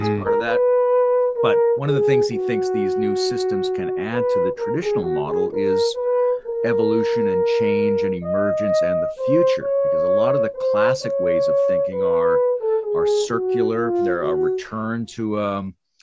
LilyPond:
\new Staff \with { instrumentName = "horn" } { \time 4/4 \tempo 4 = 131 gis'8 ais'8 b'2 ais'4 | gis'4 fis'2.~ | fis'4 b'4 ais'8 gis'8 fis'8 gis'8 | ais'4 b'4 ais'2~ |
ais'2 dis''2 | c''4 cis''2 c''4 | cis''2 b'4. a'8 | gis'4 fis'4 f'4 fis'4 | }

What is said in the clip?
is part of that. But one of the things he thinks these new systems can add to the traditional model is evolution and change and emergence and the future, because a lot of the classic ways of thinking are are circular. They're a return to um,